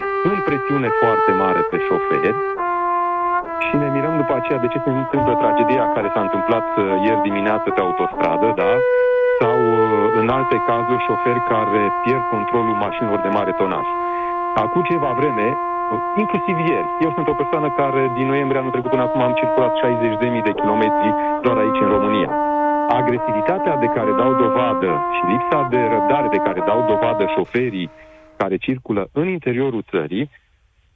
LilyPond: \new Staff \with { instrumentName = "trombone" } { \time 4/4 \tempo 4 = 70 g'4 a'4 g'4 f'4 | e'2 d'4 e'4 | d'8 e'8 fis'8 d'8 b'4 a'4 | f'2. e'4 |
f'1~ | f'2 dis'2 | d'4 c'4 d'4 dis'8 d'8 | c'4 f'4 d'4 dis'4 | }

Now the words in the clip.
pun presiune foarte mare pe șoferi și ne mirăm după aceea de ce se întâmplă tragedia care s-a întâmplat uh, ieri dimineață pe autostradă, da? Sau uh, în alte cazuri șoferi care pierd controlul mașinilor de mare tonaj. Acum ceva vreme, uh, inclusiv ieri, eu sunt o persoană care din noiembrie anul trecut până acum am circulat 60.000 de kilometri doar aici în România. Agresivitatea de care dau dovadă și lipsa de răbdare de care dau dovadă șoferii care circulă în interiorul țării,